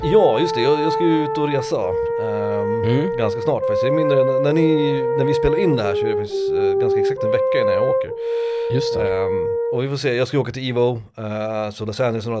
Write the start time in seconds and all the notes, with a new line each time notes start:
0.00 A4
1.80 A#4
3.59 C5
4.47 A#4
5.81 G#4
6.29 G4
7.16 C5
8.07 A#4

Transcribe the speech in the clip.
Ja, just det. Jag, jag ska ju ut och resa ehm, Mm. ganska snart faktiskt. Det är mindre, när, ni, när vi spelar in det här så är det faktiskt eh, ganska exakt en vecka innan jag åker. Just det. Ehm, och vi får se, jag ska åka till Evo, uh, så Los Angeles några